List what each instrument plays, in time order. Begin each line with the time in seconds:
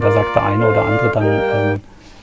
0.00 tuba A#3, trombone F4, horn A#4, trumpet D5
0.58 tuba A3, horn C5, trumpet F5
0.87 horn D5
1.18 tuba G3, trombone A#3, horn D#5, trumpet G5
1.49 horn D5